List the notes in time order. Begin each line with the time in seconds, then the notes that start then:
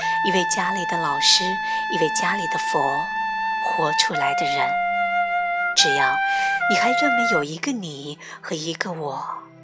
0.00 A5
4.12 F5
5.77 G5
6.60 F5